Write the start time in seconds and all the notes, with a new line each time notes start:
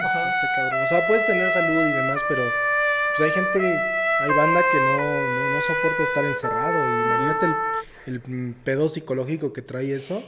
0.00 F#5
0.71 E5
2.14 D5
3.58 E5
4.28 C5
4.97 B4
6.42 A4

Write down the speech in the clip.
Ajá. Este cabrón. O sea, puedes tener salud y demás, pero pues hay gente, hay banda que no, no, no soporta estar encerrado. Y imagínate el, el pedo psicológico que trae eso.